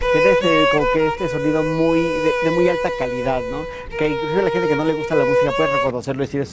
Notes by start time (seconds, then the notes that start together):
0.01 B4
0.40 C#5
0.78 B4
0.97 A#4
1.17 B4
3.90 A#4
5.09 B4
5.48 C#5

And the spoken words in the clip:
Tiene este, como que este sonido muy, de, de muy alta calidad, ¿no? Que inclusive la gente que no le gusta la música puede reconocerlo y decir, eso